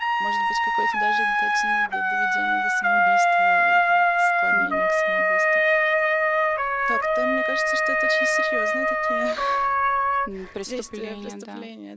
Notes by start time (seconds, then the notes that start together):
0.00 A#5
0.93 G#5
1.91 F#5
2.83 F5
4.70 D#5
6.57 C#5
7.01 D#5
9.36 C#5